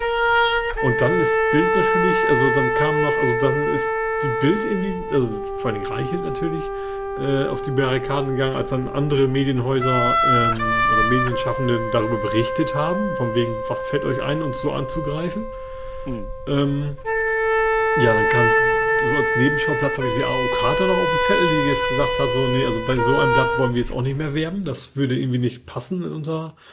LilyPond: \new Staff \with { instrumentName = "oboe" } { \time 4/4 \tempo 4 = 81 ais'4 a'2.~ | a'2. g'4~ | g'1~ | g'4~ g'16 e''4 d''4 c''8.~ |
c''1~ | c''2. a'4~ | a'2. b'4~ | b'2. ais'4 | }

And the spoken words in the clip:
Und dann ist Bild natürlich, also dann kam noch, also dann ist die Bild irgendwie, also vor allem Reichelt natürlich, äh, auf die Barrikaden gegangen, als dann andere Medienhäuser ähm, oder Medienschaffende darüber berichtet haben, von wegen, was fällt euch ein, uns so anzugreifen. Mhm. Ähm, ja, dann kam so als Nebenschauplatz habe ich die AOK da noch auf dem Zettel, die jetzt gesagt hat, so, nee, also bei so einem Blatt wollen wir jetzt auch nicht mehr werben. Das würde irgendwie nicht passen in unser